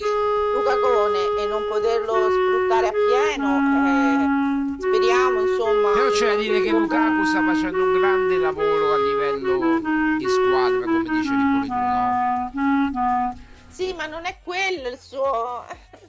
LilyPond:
\new Staff \with { instrumentName = "clarinet" } { \time 4/4 \tempo 4 = 144 gis'1~ | gis'4 fis'2 gis'4 | cis'2.~ cis'8 fis'8~ | fis'4. gis'2 fis'8 |
e'8 dis'2 fis'4.~ | fis'8 gis'2 fis'8 e'8 dis'8~ | dis'8 fis'4. e'8 dis'8 cis'4 | b2 cis'4 b4 | }